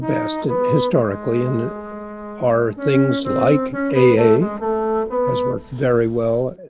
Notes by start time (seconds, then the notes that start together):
0.00 D#4
0.47 B3
0.92 G#3
2.76 C#4
3.23 C4
3.72 C#4
3.93 B3
4.16 A3
4.39 G#3
4.59 A3
5.09 B3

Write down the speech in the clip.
best and historically and are things like AA has worked very well,